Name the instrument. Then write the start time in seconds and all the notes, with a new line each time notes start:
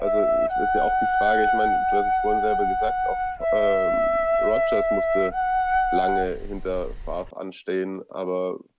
flute
0.00 E5
0.48 F#5
3.38 E5
5.30 F#5